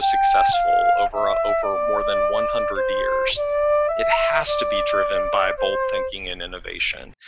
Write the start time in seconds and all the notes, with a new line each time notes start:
0.00 G5
0.52 F5
1.13 E5
1.62 D5
2.75 C5
3.36 D5
3.88 E5
4.46 D5
5.57 C5